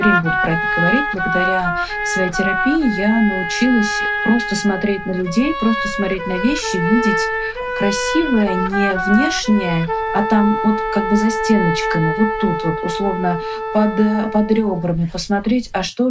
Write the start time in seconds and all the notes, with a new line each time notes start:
0.00 F4
0.25 F#4
0.48 G#4
1.16 F#4
1.62 F4
1.88 G#4
2.32 F#4
2.81 G#4
5.24 C#5
6.18 B4
6.62 A4
7.55 B4
8.46 A4
8.71 G4
8.93 F#4
9.43 B4
9.87 A4